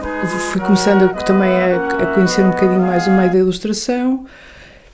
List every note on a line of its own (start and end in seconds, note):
0.00 0.56 G#3
0.00 0.27 D#4
0.00 0.57 G#4
0.00 0.56 B4
0.27 0.54 F4
0.56 1.12 F#3
0.56 1.13 F#4
0.56 1.13 A#4
0.56 1.13 F#5
1.13 1.68 G#3
1.13 1.69 B3
1.13 1.68 B4
1.13 1.41 D#5
1.42 1.68 E5
1.68 2.23 A#3
1.68 2.24 C#4
1.68 2.79 F#4
1.68 1.96 F#5
1.96 2.24 E5
2.23 2.79 B3
2.23 3.33 B3
2.23 2.79 D#5
2.79 3.33 G#3
2.79 3.33 G#4
2.79 3.33 F5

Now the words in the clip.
fui começando a, também a, a, conhecer um bocadinho mais o meio da ilustração.